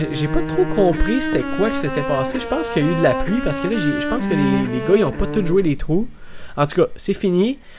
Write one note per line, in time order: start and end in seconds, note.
0.00 0.93 D#3
0.96 1.40 D#4
1.40 1.84 C#4
1.84 2.31 C4
2.36 2.80 A#3
2.80 3.26 C4
3.28 3.72 C#4
3.72 4.19 D4
4.19 4.65 G3
4.66 5.13 A3
5.13 5.60 D3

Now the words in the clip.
J'ai pas trop compris c'était quoi que s'était passé. Je pense qu'il y a eu de la pluie, parce que là, je pense que les, les gars, ils ont pas tous joué les trous. En tout cas, c'est fini.